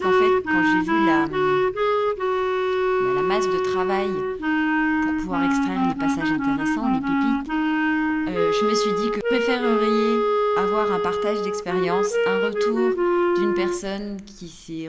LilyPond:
\new Staff \with { instrumentName = "clarinet" } { \time 4/4 \tempo 4 = 139 fis'4 dis'4 e'4 fis'4 | gis'4 fis'2.~ | fis'2~ fis'16 dis'4.~ dis'16~ | dis'16 cis'4 c'8 cis'8 dis'8 cis'8 dis'8 c'16~ |
c'16 cis'4 dis'2 gis'8.~ | gis'4~ gis'16 ais'4 gis'4.~ gis'16~ | gis'2. fis'8 gis'8 | ais'4 gis'8 fis'8 f'2 | }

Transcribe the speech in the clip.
qu'en fait quand j'ai vu la, hum, bah, la masse de travail pour pouvoir extraire les passages intéressants, les pépites, euh, je me suis dit que je préféreriez avoir un partage d'expérience, un retour d'une personne qui s'est